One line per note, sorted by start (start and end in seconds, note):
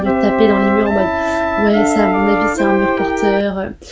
0.00 0.88 C4
0.00 0.85 G4
0.00 0.88 C5
0.00 0.86 E5
0.86 1.72 C#4
0.86 2.12 E5
0.86 1.70 A5
0.92 1.73 E4
1.72 2.54 D4
1.72 2.57 A4
1.72 2.57 F5
2.12 2.55 D5
2.54 3.38 E4
2.54 3.41 G4
2.54 2.97 C5
2.54 3.41 G5
2.97 3.39 A#4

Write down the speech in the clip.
de taper dans les murs en mode ouais ça à mon avis c'est un mur porteur.